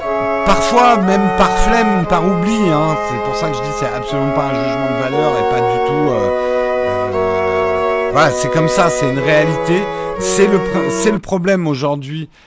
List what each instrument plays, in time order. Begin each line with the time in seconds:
0.00 bassoon C#3, saxophone G#4, viola C#5, flute E5
1.00 bassoon F#3, saxophone A4, viola D#5, flute F#5
2.01 bassoon G#3, saxophone G#4, viola C5, flute D#5
4.06 bassoon C#4, viola C#5, flute E5
5.08 bassoon A#3, saxophone F#4, flute F#5
6.08 bassoon B3, viola B4, flute D#5
7.10 bassoon A#3, viola C#5, flute E5
8.11 bassoon B3, viola B4, flute D#5
9.14 bassoon E3, saxophone G#4, flute C#5
10.15 bassoon F#3, saxophone F#4, viola A#4
10.68 saxophone E4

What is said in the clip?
Parfois, même par flemme, par oubli. Hein. C'est pour ça que je dis c'est absolument pas un jugement de valeur et pas du tout. Euh, euh, voilà, c'est comme ça, c'est une réalité. C'est le c'est le problème aujourd'hui